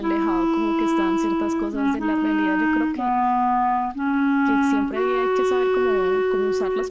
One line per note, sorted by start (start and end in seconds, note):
0.00 1.72 E4
1.72 1.96 C#4
1.98 2.94 D#4
2.94 3.93 B3
3.94 4.92 C#4
4.92 6.89 F#4